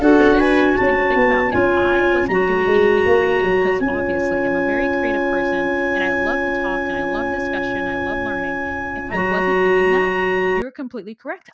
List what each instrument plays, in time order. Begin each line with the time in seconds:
0.00 tuba D4, clarinet F#4 F#5, viola A4
0.38 viola B4, clarinet G#5
0.74 tuba C#4, viola C#5, clarinet A5
1.15 tuba B3
1.51 tuba C#4, clarinet F4 G#5
2.27 tuba F#3, clarinet F#4 A#5
2.66 tuba G#3
3.06 tuba A#3
3.42 tuba F#3
3.79 tuba C#4, clarinet F4 G#5
9.10 tuba F#3, clarinet F#4 A#5